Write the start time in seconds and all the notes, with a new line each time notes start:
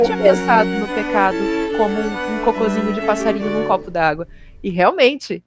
0.00 F#3 C#4 A#4 F#5
0.85 B3 D4 B4
1.28 C#4 E4 A4 A5
1.70 D4 F#5
1.92 C#4
2.12 B3 B4
2.31 A3
2.53 G3 E5
2.99 A3 C#4 A4
3.18 G4
3.38 D3 A3 F#4 D5